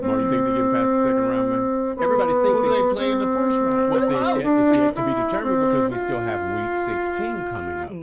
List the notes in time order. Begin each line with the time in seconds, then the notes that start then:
0.00 C4
1.96 B3
2.97 C4
4.43 D4
4.95 E4
5.42 C4
5.90 F4